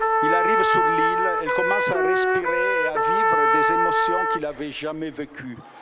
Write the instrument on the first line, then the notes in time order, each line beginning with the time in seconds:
trumpet
0.00 A4
1.45 B4
1.94 F#4
2.44 B4
2.95 A4